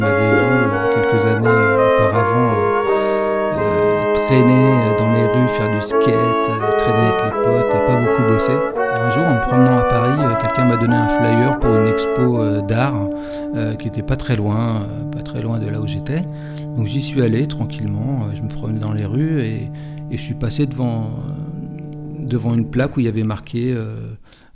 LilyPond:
<<
  \new Staff \with { instrumentName = "trumpet" } { \time 4/4 \tempo 4 = 84 f''4 fis''4 f''8 dis''8 cis''4~ | cis''4 c''2.~ | c''16 cis''4 dis''4 e''4.~ e''16~ | e''16 fis''4 d''4 e''4 fis''8.~ |
fis''16 e''4 fis''2~ fis''8.~ | fis''1~ | fis''1~ | fis''1 | }
  \new Staff \with { instrumentName = "horn" } { \time 4/4 gis'4 ais'4 c''4 ais'4~ | ais'4 gis'2.~ | gis'16 e'4 a'4 b'4 a'8 b'16~ | b'16 cis''4 b'4 a'4.~ a'16~ |
a'1~ | a'1~ | a'1~ | a'1 | }
  \new Staff \with { instrumentName = "trombone" } { \time 4/4 cis'2 c'4 f'4 | dis'1~ | dis'16 cis'4 fis'4 e'8 d'8 cis'8.~ | cis'16 fis'2 e'4 d'8.~ |
d'16 cis'4 d'2~ d'8.~ | d'1~ | d'1~ | d'1 | }
  \new Staff \with { instrumentName = "tuba" } { \time 4/4 cis'8 c'8 ais4 a4 ais8 gis8 | g4 gis2.~ | gis16 a4 gis8 fis8 gis4 a8.~ | a16 ais4 b4 cis'4 d'8.~ |
d'16 a4 d'2 d8.~ | d1~ | d1~ | d1 | }
>>